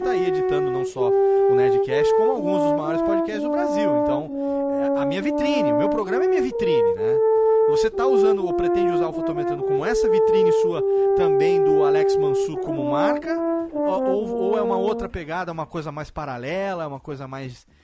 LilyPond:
\new Staff \with { instrumentName = "horn" } { \time 4/4 \tempo 4 = 127 fis'2 g'2 | a'4 d'4 e'4 d'4~ | d'4 cis'2 d'4~ | d'8. fis'4 ais'4 a'4~ a'16~ |
a'8. g'4 f'4. e'8 f'16~ | f'16 g'8 a'2 g'4~ g'16~ | g'2~ g'8 fis'16 e'16 d'4 | e'4 d'8 c'8 ais2 | }